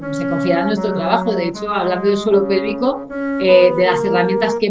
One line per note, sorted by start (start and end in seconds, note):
0.00 0.75 C#4
0.75 1.52 F#3
1.53 2.29 G#3
2.29 3.06 C#3
3.08 3.46 C#4
3.46 3.83 B3
3.83 4.60 A#3